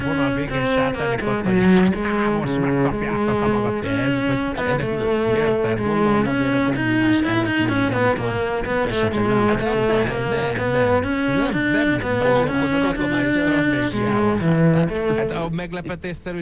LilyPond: \new Staff \with { instrumentName = "cello" } { \time 4/4 \tempo 4 = 125 cis'4 c'4 ais8 gis8 fis4 | gis4 cis4 gis2 | cis'4. b8 a2 | gis4 cis'4 dis'4 e'8 dis'8 |
cis'8 b8 ais4 b8 a8 gis4 | a4 ais4 b4 cis'4 | d'4 b4 cis'4 d'4~ | d'4 gis4 e4 a4 | }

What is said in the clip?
vonal végén sátáni kaca, hogy most megkapjátok a magat. Ez, vagy Hát, ennek, érted? Gondolom azért a gomnyomás előtt még, amikor esetleg nagyon Hát de az feszült a nem, helyzet. nem, nem. Nem, nem Bár nem, gondolkodsz katonai stratégiával. Hát, Hát a meglepetésszerű